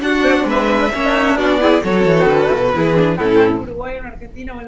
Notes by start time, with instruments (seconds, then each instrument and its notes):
0.00 viola D4, cello D4, violin F#4 F#5
0.44 cello G#3, violin B4 E5
0.93 cello A#3, viola C#4, violin C#5
1.36 cello B3, viola D4, violin F#4 D5
1.60 viola E4, violin G#4
1.82 cello F#3, viola F#4, violin A4 C#5
2.05 cello E3
2.25 cello D3, violin B4
2.52 cello B2
2.74 cello E3, viola E4, violin G#4
2.94 viola D4
3.17 cello A2, viola C#4, violin E4 A4